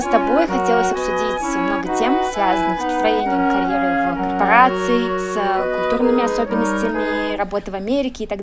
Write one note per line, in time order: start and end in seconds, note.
0.00 0.47 C#4
0.00 0.45 F4
0.00 0.23 C#5
0.00 0.46 G#5
0.25 0.47 B4
0.45 0.93 F#3
0.45 1.37 F#4
0.45 0.93 A#4
0.45 0.92 F#5
0.92 1.39 B3
0.92 1.40 D#5
0.92 1.85 G#5
1.39 1.84 C#4
1.39 1.84 E4
1.39 1.84 C#5
1.84 2.30 D#4
1.84 2.31 F#4
1.84 3.23 B4
1.84 2.31 F#5
2.32 2.77 E4
2.32 2.76 E4
2.32 2.78 G#5
2.76 3.23 B3
2.76 3.22 D#4
2.76 3.69 F#5
3.24 4.63 C#4
3.24 3.69 C#4
3.24 3.67 A#4
3.67 4.15 C#3
3.67 4.13 G#4
3.67 4.15 F5
4.15 5.55 F#3
4.15 5.53 A#4
4.15 4.62 F#5
4.62 6.00 F#4
4.62 5.55 C#5
5.54 5.97 B3
5.54 6.00 B4
5.54 5.99 D#5
5.97 6.20 A#3
5.97 6.47 D#4
5.97 6.46 G#4
5.97 6.44 B4
6.22 6.45 G#3
6.44 6.91 G3
6.44 7.40 D#4
6.44 6.93 A#4
6.44 6.90 C#5
6.91 7.37 G#3
6.91 7.39 G#4
6.91 7.39 B4